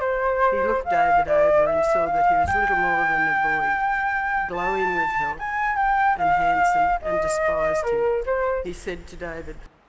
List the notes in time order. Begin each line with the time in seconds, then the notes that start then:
0.00 C5
0.84 F5
1.27 D5
1.66 E5
2.06 F5
2.46 G5
4.52 A5
5.39 G#5
5.76 G5
6.17 F5
7.01 D#5
7.83 A#4
8.25 C5